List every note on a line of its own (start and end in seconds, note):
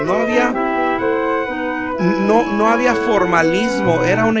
0.00 0.24 F#4
0.00 0.53 D#5
0.06 0.30 B3
0.06 0.26 B4
0.26 0.75 C4
0.26 0.52 D#4
0.26 0.50 A4
0.51 1.46 E4
0.51 0.99 G4
0.51 0.98 E5
0.75 0.98 B3
0.98 1.47 A3
0.98 1.45 C5
0.98 1.93 F#5
1.45 1.93 B3
1.45 1.94 D#4
1.45 2.40 B4
1.93 2.17 E4
1.93 3.62 E4
1.93 2.92 G#5
2.22 2.43 D#4
2.43 2.65 C#4
2.43 3.14 C#5
2.65 2.89 B3
2.90 3.13 A3
2.90 4.33 F#5
3.14 3.35 F#3
3.14 3.38 A4
3.35 3.83 B3
3.35 4.09 B4
3.62 3.85 C#4
3.84 4.32 B2
3.84 4.32 D#4
4.09 4.32 A4